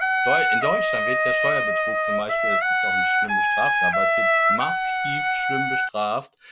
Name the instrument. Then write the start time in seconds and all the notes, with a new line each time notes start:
trumpet
0.00 F#5
0.61 D#5
2.28 E5
2.61 F#5
3.28 G#5
3.92 E5
4.59 F#5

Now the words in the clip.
in Deutschland wird ja Steuerbetrug zum Beispiel, es ist auch eine schlimme Straftat, aber es wird massiv schlimm bestraft